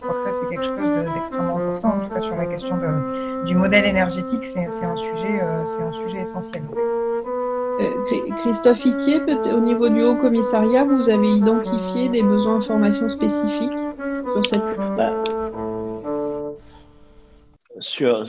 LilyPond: \new Staff \with { instrumentName = "bassoon" } { \time 4/4 \tempo 4 = 116 b4 c'8 d'8 e'8 c'8 f8 g8 | a8 f8 c'2.~ | c'4 a2.~ | a4 ais4 b2 |
e'4 cis'4 a4 d'4 | b4 c'8 b8 a8 fis4 b8~ | b8 cis'4 d'4. cis'8 b8 | a8 g8 a4 a,4 d4 | }